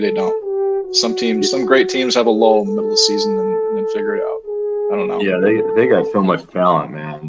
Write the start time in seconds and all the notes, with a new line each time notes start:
0.00 A4
0.41 G4
0.83 F#4
2.22 G#4
2.65 A4
4.43 G#4
5.29 A4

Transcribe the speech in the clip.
they don't. Some teams, some great teams have a lull in the middle of the season and, and then figure it out. I don't know. Yeah, they they got so much talent, man.